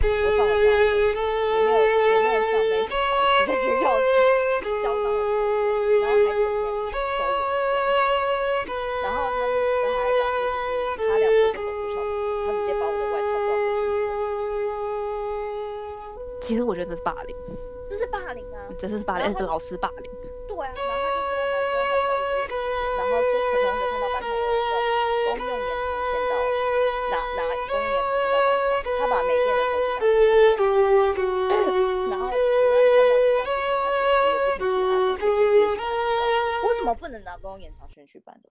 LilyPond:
\new Staff \with { instrumentName = "violin" } { \time 4/4 \tempo 4 = 52 gis'4 a'4. cis''8 c''4 | gis'2 cis''4. b'8~ | b'4. a'8 gis'2~ | gis'2 b'2~ |
b'2 cis''4. b'8~ | b'4 ais'4 b'2 | cis''4 b'4 a'8 g'8 fis'4 | b'4 cis''4 fis'8 gis'8 ais'4 | }